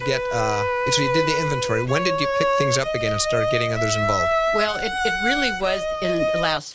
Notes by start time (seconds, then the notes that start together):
0.00 B4
1.87 C#5
2.82 D#5
3.75 E5
4.68 F#5
5.64 D#5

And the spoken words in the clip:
get, uh, so you did the inventory. When did you pick things up again and start getting others involved? Well, it, it really was in last